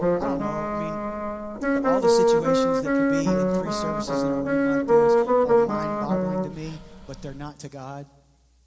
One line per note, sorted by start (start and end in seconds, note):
0.00 0.20 F3
0.20 0.38 C#3
0.38 1.60 G#3
1.61 1.81 C#4
1.84 2.01 C4
2.01 2.42 A#3
2.43 2.83 C4
2.83 3.24 C#4
3.25 3.64 F#3
3.64 4.04 G#3
4.06 4.44 C#3
4.44 4.84 C#4
4.87 5.25 A#3
5.25 5.46 B3
5.47 5.67 A#3
5.67 6.07 G#3
6.07 6.48 F#3